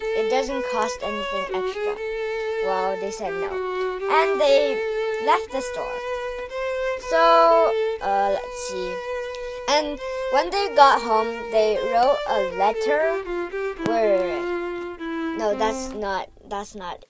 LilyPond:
\new Staff \with { instrumentName = "violin" } { \time 4/4 \tempo 4 = 120 a'4 b'4 cis''4 fis'8 gis'8 | a'2~ a'8 g'8 fis'4 | g'4 a'2 b'4~ | b'4 c''4 b'4 a'4 |
b'1 | c''4 ais'2~ ais'8 c''8 | d''8 c''8 ais'8 a'8 g'8 f'8 g'8 e'8 | f'2 e'4 c'4 | }